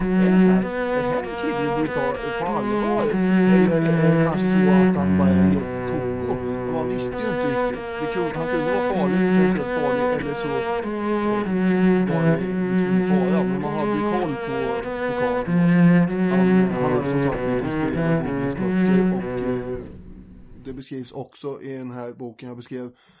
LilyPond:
\new Staff \with { instrumentName = "cello" } { \time 4/4 \tempo 4 = 97 fis4 b4 ais4 b8 ais8 | gis4 fis4 e4 fis4 | fis,4 b,2~ b,8 b8~ | b8 ais4 b4 fis4 b8~ |
b8 ais4 gis4 fis4 e8 | fis2 gis4 ais4 | b4 f4 fis4 b,8 cis8 | b,8 dis8 e8 cis8 fis4 b,4 | }